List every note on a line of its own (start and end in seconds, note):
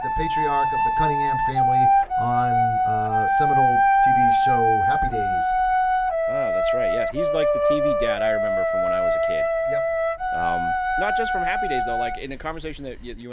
0.00 1.53 A5
1.54 2.05 G5
2.07 3.07 F#5
3.07 5.10 G5
5.10 6.10 F#5
6.10 7.11 E5
7.14 8.14 D5
8.14 10.17 E5
10.17 12.20 F#5